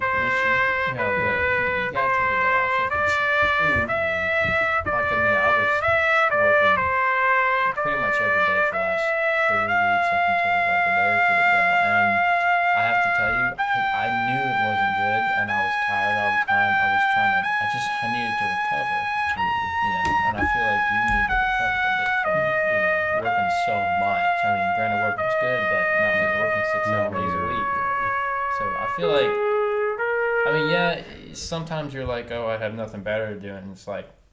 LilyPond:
\new Staff \with { instrumentName = "trumpet" } { \time 4/4 \tempo 4 = 62 c''4 b'4 c''4 d''4 | e''4 d''4 e''8 d''8 c''4 | d''4 e''4 f''2~ | f''2 g''2 |
gis''4 g''4 gis''2 | ais''4 gis''4 fis''4 dis''4 | f''2 dis''2 | cis''2 gis'4 ais'4 | }